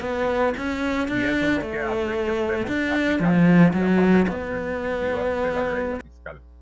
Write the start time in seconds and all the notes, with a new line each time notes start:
0.00 B3
0.57 C#4
1.08 D4
1.61 A3
2.67 D4
3.19 F3
3.73 F#3
4.27 B3